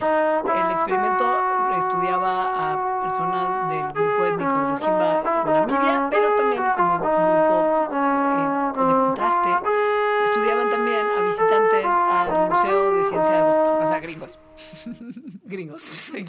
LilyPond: \new Staff \with { instrumentName = "trombone" } { \time 4/4 \tempo 4 = 137 dis'4 e'4 fis'2~ | fis'1~ | fis'4 gis'4 cis'4 dis'4 | e'8 dis'8 cis'4 gis'4 fis'8 f'8 |
dis'2 cis'2 | c'4 f'4 gis'2~ | gis'2 a'4 f'4 | dis'8 f'8 g'4 dis'2 | }